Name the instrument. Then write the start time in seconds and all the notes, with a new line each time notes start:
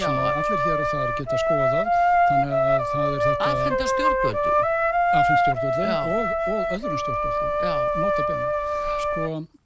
flute
0.00 D5
1.25 E5
1.84 F5
2.49 E5
2.78 D5
3.69 C5
4.32 D5
4.63 E5
4.92 F5
5.54 E5
6.82 D5